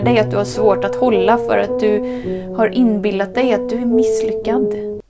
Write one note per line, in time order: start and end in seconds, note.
0.01 0.54 B2
0.54 1.10 B3
1.12 1.66 A#3
1.66 2.22 B3
2.23 3.34 F#3
3.34 3.89 B3
3.89 4.43 A3
4.43 4.98 G#3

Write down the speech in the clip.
dig att du har svårt att hålla för att du har inbillat dig att du är misslyckad.